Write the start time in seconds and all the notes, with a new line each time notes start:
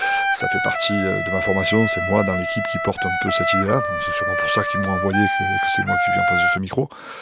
0.00 G5
0.40 F#5
0.74 E5
2.96 F#5
3.27 E5
3.67 D5
5.12 G5
5.86 F5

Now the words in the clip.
Ça fait partie de ma formation, c'est moi dans l'équipe qui porte un peu cette idée-là, donc c'est sûrement pour ça qu'ils m'ont envoyé que, c'est moi qui viens en face de ce micro.